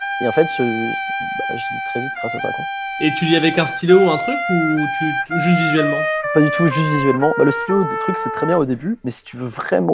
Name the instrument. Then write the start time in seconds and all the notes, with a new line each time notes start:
trumpet
0.00 G5
2.15 F5
2.38 G5
3.87 F5
4.76 G5
5.29 F5
5.76 D#5
6.22 D5
6.70 C5
7.21 A#4
7.67 A4